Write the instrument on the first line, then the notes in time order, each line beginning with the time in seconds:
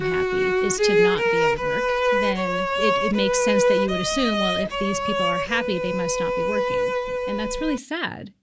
violin
0.00 F#4
0.78 G#4
1.17 A#4
1.57 B4
2.35 C#5
3.14 B4
3.87 D#5
4.70 C#5
5.48 B4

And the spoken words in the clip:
happy is to not be at work, then it, it makes sense that you would assume, well, if these people are happy, they must not be working. And that's really sad